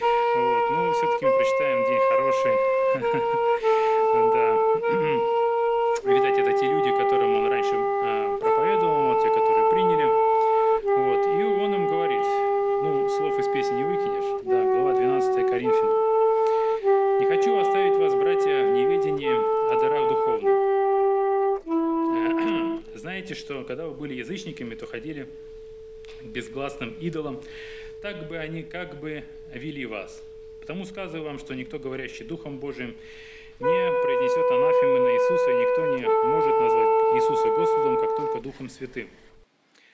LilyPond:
\new Staff \with { instrumentName = "saxophone" } { \time 4/4 \tempo 4 = 50 ais'4 c''4. ais'8 a'4 | ais'4 g'2 a'4~ | a'4 g'2. | fis'4 a'4 g'2 |
a'4 g'4 e'4 a'4~ | a'1~ | a'1 | b'2 a'2 | }